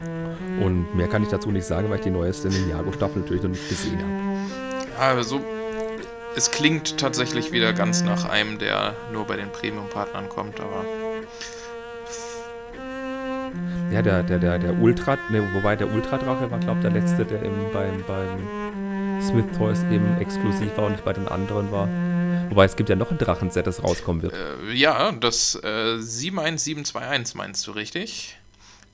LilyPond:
\new Staff \with { instrumentName = "cello" } { \time 4/4 \tempo 4 = 80 e8 fis8 gis4 a4 d4~ | d4 g4 c'8 ais8 a4 | ais4 dis4 f4 ais4~ | ais2 a4 ais4~ |
ais4 c'4 f2 | f'4 c'4 f4 a4 | ais8 gis8 g4 f4 g8 a8 | ais4 f4 ais2 | }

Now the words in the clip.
Und mehr kann ich dazu nicht sagen, weil ich die neueste Ninjago-Staffel natürlich noch nicht gesehen habe. Ja, so es klingt tatsächlich wieder ganz nach einem, der nur bei den Premium-Partnern kommt, aber. Ja, der, der, der, der Ultra, ne, wobei der Ultradrache war, glaube ich, der letzte, der im, beim, beim Smith Toys eben exklusiv war und nicht bei den anderen war. Wobei es gibt ja noch ein Drachenset, das rauskommen wird. Äh, ja, das äh, 71721 meinst du richtig?